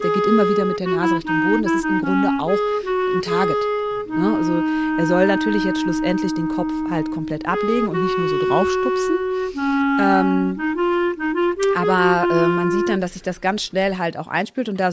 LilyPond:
\new Staff \with { instrumentName = "clarinet" } { \time 4/4 \tempo 4 = 148 gis'2 fis'8 e'8 dis'4 | e'8 dis'8 cis'4 gis'4 fis'4 | gis'2 dis'2~ | dis'1~ |
dis'2~ dis'8 gis'4 fis'8~ | fis'2.~ fis'8 cis'8~ | cis'2 dis'8 f'4 dis'8 | f'8 g'8 gis'8 fis'8 f'2 | }